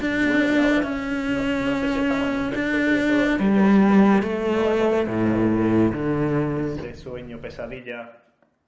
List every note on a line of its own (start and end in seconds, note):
0.00 0.83 D4
0.83 2.52 C#4
2.54 3.39 D4
3.39 4.22 G3
4.22 5.07 A3
5.07 5.92 A2
5.92 6.77 D3